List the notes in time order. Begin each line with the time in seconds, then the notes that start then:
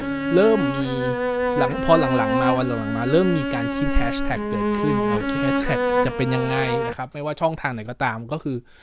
0.00 C#4
0.84 B3
1.71 C4
2.58 C#4
4.34 G#3
5.20 C#4
5.64 B3
6.07 A#3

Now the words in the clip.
เริ่มมีหลังพอหลังๆ มาวันหลังๆมา เริ่มมีการคิดแฮชแท็กเกิดขึ้นเออแฮชแท็กจะเป็นยังไงนะครับ ไม่ว่าช่องทางไหนก็ตามก็คือ